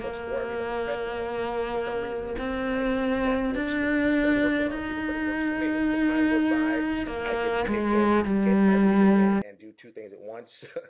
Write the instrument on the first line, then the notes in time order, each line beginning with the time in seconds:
cello
0.00 A#3
2.38 C4
3.55 D4
4.71 D#4
7.06 A#3
7.67 G#3
8.24 G3